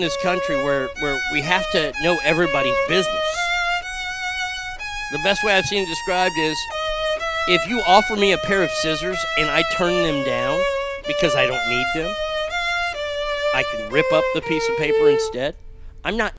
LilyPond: \new Staff \with { instrumentName = "violin" } { \time 4/4 \tempo 4 = 125 cis''2 fis''4 dis''4 | gis''4 cis''4 dis''4 f''4 | fis''2 gis''2 | ais''2 dis''4 e''4 |
fis''4 dis''2 e''4~ | e''8 d''8 cis''2 d''4 | f''4 dis''4 f''4 d''4~ | d''4 c''4 ais'4 a'4 | }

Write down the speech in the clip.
this country where, where we have to know everybody's business. The best way I've seen it described is if you offer me a pair of scissors and I turn them down because I don't need them, I can rip up the piece of paper instead. I'm not